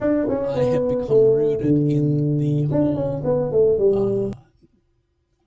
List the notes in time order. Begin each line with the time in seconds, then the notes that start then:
0.00 D4
0.29 C#4
0.54 B3
1.08 A3
1.61 D3
2.71 D4
2.95 C#4
3.24 B3
3.51 A3
3.78 G3